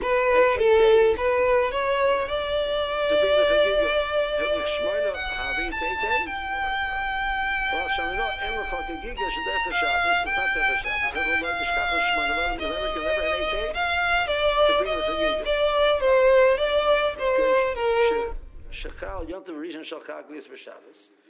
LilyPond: \new Staff \with { instrumentName = "violin" } { \time 4/4 \tempo 4 = 105 b'4 a'4 b'4 cis''4 | d''1~ | d''4 fis''4 a''4 g''4~ | g''1 |
ais''4 f''4 g''4 gis''8 g''8 | f''2 dis''2 | f''4 d''4 dis''4 d''4 | c''4 d''4 c''4 ais'4 | }